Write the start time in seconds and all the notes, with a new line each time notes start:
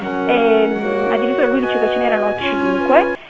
0.00 F#3 C#4 A#4 F#5
0.79 A#3 F#4 C#5
1.59 B3 D#5 G#5
2.38 C#4 F4 C#5
2.78 B4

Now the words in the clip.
eh, addirittura lui dice che ce n'erano cinque,